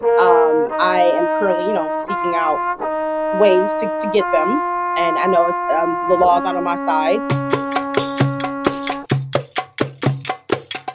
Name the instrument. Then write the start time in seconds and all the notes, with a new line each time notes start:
trombone
0.01 A#3
0.69 D#4
2.07 F4
2.82 D#4
4.18 F4
6.28 C#4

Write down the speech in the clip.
um, I am currently, you know, seeking out ways to, to get them. And I know it's, um, the law's not on my side.